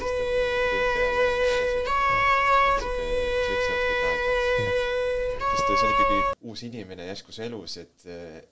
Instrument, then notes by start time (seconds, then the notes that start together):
viola
0.00 B4
1.85 C#5
2.80 B4
5.39 C#5